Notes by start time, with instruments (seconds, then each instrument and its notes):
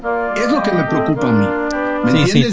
0.00 clarinet A#3, bassoon A#3, oboe F4, flute D5
0.29 bassoon G#3
0.53 bassoon G3, oboe G4, flute D#5
0.85 bassoon A3, clarinet C4
1.14 bassoon A#3, clarinet D4, oboe F4, flute D5
1.70 bassoon B3, oboe G4
2.01 oboe F4